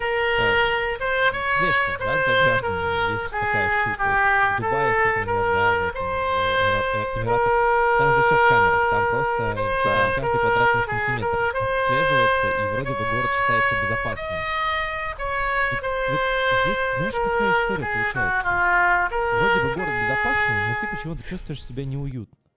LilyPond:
\new Staff \with { instrumentName = "oboe" } { \time 4/4 \tempo 4 = 91 ais'4. c''8 cis''4 c''4 | ais'4 gis'4 g'4 a'4 | ais'4 c''2 ais'4~ | ais'2~ ais'8 c''4 ais'8~ |
ais'8 gis'8 ais'8 c''2 cis''8~ | cis''4. dis''4. cis''4 | c''2 ais'4 gis'8 fis'8 | f'4 ais'4 gis'2 | }